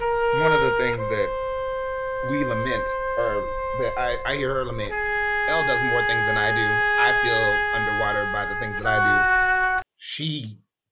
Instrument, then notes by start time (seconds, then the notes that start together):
oboe
0.00 A#4
0.97 C5
4.89 G#4
8.83 F#4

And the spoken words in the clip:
one of the things that we lament, or that I, I hear her lament, Elle does more things than I do. I feel underwater by the things that I do. She